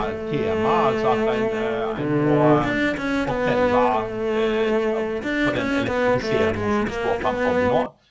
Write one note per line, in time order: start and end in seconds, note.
0.00 1.96 A3
1.97 2.63 D3
2.63 2.96 D4
2.97 3.28 C#4
3.28 3.91 B3
3.91 5.22 A3
5.22 5.55 D4
5.56 5.86 C#4
5.86 6.19 B3
6.21 6.54 A3
6.54 6.87 G#3
6.87 7.20 A#3
7.22 7.86 B3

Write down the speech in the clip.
temaet. Altså at en, eh, en må eh, fortelle eh, på den elektrifiseringen som vi står framfor nå.